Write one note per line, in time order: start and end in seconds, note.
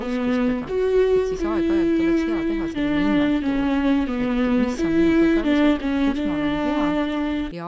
0.00 0.65 B3
0.68 1.36 F#4
1.39 2.75 E4
2.75 3.42 D4
3.42 4.07 C#4
4.07 4.75 B3
4.78 5.43 E4
5.43 5.77 D4
5.80 6.15 C#4
6.15 7.51 D4